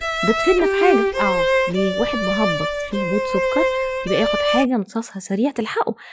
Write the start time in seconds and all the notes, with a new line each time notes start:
0.00 E5
0.59 G4
1.13 C5
1.74 D5
2.92 C5
4.06 D5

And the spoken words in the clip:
ده تفيدنا في حاجة. آه. ليه؟ واحد مهبط فيه هبوط سكر يبقى ياخد حاجة امتصاصها سريع تلحقه.